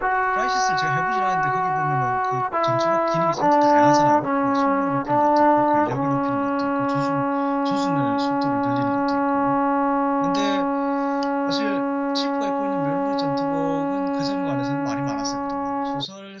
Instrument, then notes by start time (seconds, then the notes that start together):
trombone
0.01 F#4
2.52 E4
3.40 D4
4.23 C#4
5.06 D4
5.94 C#4